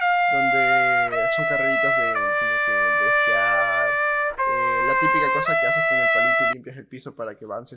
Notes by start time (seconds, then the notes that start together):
0.00 F5
1.11 E5
2.14 D5
4.38 C5
5.45 E5